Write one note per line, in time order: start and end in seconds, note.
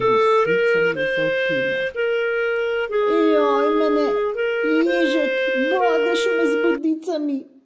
0.00 0.46 A4
0.46 0.94 A#4
0.95 1.92 C5
1.94 2.89 A#4
2.89 4.34 G#4
4.35 4.83 A#4
4.85 5.80 C5
5.80 6.77 A#4